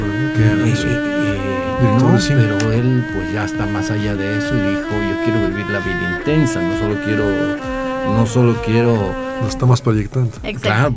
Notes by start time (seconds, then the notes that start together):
0.00 D#4
0.68 D4
1.35 C4
2.03 D4
2.77 D#4
4.14 D4
4.83 E4
5.51 F4
6.22 E4
6.92 D4
7.58 C4
8.26 A#3
8.96 C4